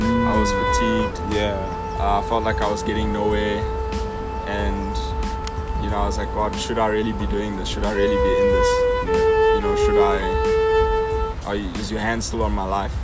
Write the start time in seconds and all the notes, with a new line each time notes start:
0.00 B4
1.12 A4
7.94 B4
9.06 A4
9.62 G#4
10.21 A4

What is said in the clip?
I was Mm. fatigued. Yeah. Uh, I felt like I was getting nowhere, and you know, I was like, God, should I really be doing this? Should I really be in this? Yeah. You know, should I? Are you, is your hand still on my life?